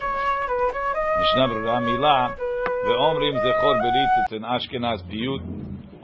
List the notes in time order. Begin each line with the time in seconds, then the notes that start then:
0.00 C#5
0.47 B4
0.73 C#5
0.94 D#5
1.42 C#5
2.38 B4
3.32 D#5
3.79 F#5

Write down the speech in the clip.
Mishnah Brura Milah, v'omrim zechor berit, it's an Ashkenaz piyut.